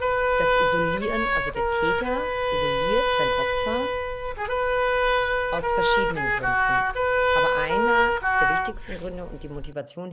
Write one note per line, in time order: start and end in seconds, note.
0.00 1.00 B4
1.00 1.52 C#5
1.54 2.03 A#4
2.03 4.34 B4
4.37 4.48 G#4
4.48 5.62 B4
5.62 6.13 A#4
6.15 6.41 G#4
6.41 6.93 F#4
6.94 7.69 B4
7.69 8.20 A#4
8.21 8.73 F#4